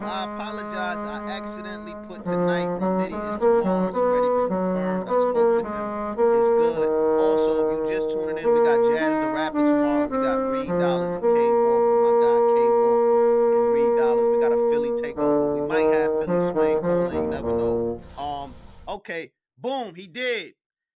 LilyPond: \new Staff \with { instrumentName = "bassoon" } { \time 4/4 \tempo 4 = 107 gis1 | f4 fis8 gis8 ais8 fis8 b4 | fis4 b8 ais8 gis4 ais4 | dis2. ais4 |
dis'4 d'4 c'4 f4 | ais1~ | ais2. d4 | dis4 f8 dis8 f8 dis,8 ais,4 | }